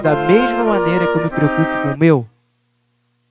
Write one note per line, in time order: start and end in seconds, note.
0.00 0.68 A3
0.00 1.29 F4
0.00 0.65 C5
0.00 0.65 F5
0.65 1.29 A#3
0.65 1.29 A#4
0.65 1.29 D5
1.29 1.94 C4
1.29 1.95 D#4
1.29 1.95 G4
1.29 1.95 D#5